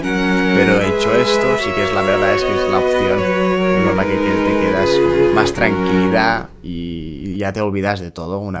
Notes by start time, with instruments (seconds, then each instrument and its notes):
0.00 cello F#3, viola C#4, violin A#4 F#5
0.80 cello G#3, viola G#4, violin B4 E5
1.58 cello A#3, viola F#4, violin C#5
2.39 cello B3, violin D#5
2.78 violin B4
3.17 cello F#3, violin C#5
3.57 violin A#4
3.78 viola E4
3.94 cello G#3, viola D#4, violin B4
4.75 cello C#3, viola F4, violin G#4
5.54 cello F#3, viola C#4, violin F#4 A#4